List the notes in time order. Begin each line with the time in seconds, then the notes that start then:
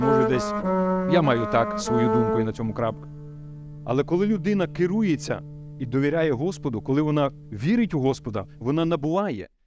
0.00 A3
0.32 G#3
0.62 F#3
1.22 G#3
1.84 A3
2.44 D3